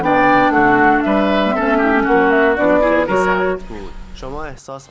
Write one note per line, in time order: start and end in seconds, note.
0.00 0.49 B3
0.00 1.53 D4
0.00 0.53 D5
0.00 0.51 G5
0.49 1.00 A3
0.49 1.03 F#4
0.49 1.01 F#5
1.01 1.56 G3
1.01 1.55 B4
1.01 2.03 E5
1.55 2.06 A3
1.55 2.56 C#4
1.55 1.77 A4
1.77 2.03 G4
2.03 2.57 A#3
2.03 2.79 F#4
2.03 2.30 F#5
2.30 2.56 E5
2.56 3.08 B3
2.56 2.81 D4
2.56 3.06 D5
2.81 3.06 E4
2.81 3.06 G#4
3.06 3.59 F#3
3.06 3.58 F#4
3.06 3.57 A#4
3.06 3.58 C#5